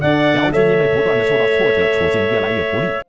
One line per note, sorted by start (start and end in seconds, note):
0.00 0.50 D4
0.00 3.02 A4
0.00 0.51 D5
0.00 0.51 F#5
0.50 3.02 A3
0.50 3.02 C#5
0.50 3.02 E5